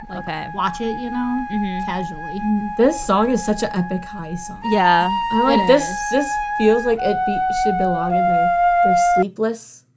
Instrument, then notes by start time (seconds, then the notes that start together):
flute
0.00 G#5
4.62 A#5
5.78 G#5
6.96 F#5
8.10 F5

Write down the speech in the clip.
like okay. watch it, you know, Mhm. casually. This song is such an epic high song. Yeah, I'm like It this. is. This feels like it be should belong in their their Sleepless